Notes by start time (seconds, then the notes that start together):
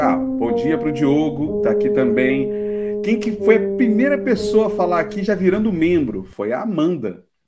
0.00 C4
0.46 A#3
1.46 G#3
3.38 G3
4.36 G#3